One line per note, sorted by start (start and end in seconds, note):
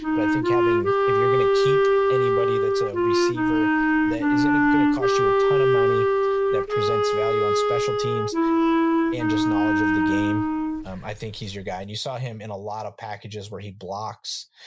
0.00 0.41 D#4
0.41 0.83 F4
0.83 2.91 G4
2.92 3.33 F4
3.33 4.17 D#4
4.17 4.99 D4
4.99 6.66 G4
6.67 8.32 G#4
8.32 9.15 E4
9.15 10.82 D#4